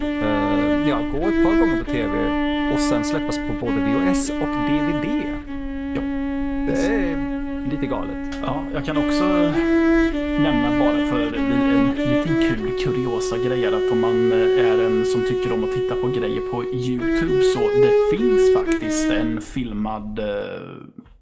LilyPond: \new Staff \with { instrumentName = "viola" } { \time 4/4 \tempo 4 = 99 d'2 e'4 d'4~ | d'2 cis'4 d'4~ | d'4 cis'2.~ | cis'2~ cis'8. d'4 e'16~ |
e'8. d'2 cis'4 d'16~ | d'16 e'8 fis'2.~ fis'16~ | fis'1 | e'8 fis'8 gis'4 fis'8. e'16 dis'4 | }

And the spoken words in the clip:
eh, ja, gå ett par gånger på tv och sen släppas på både VHS och DVD. Ja. Det är lite galet. ja, jag kan också nämna bara för en liten kul kuriosa grej att om man eh, är en som tycker om att titta på grejer på YouTube så det finns faktiskt en filmad eh,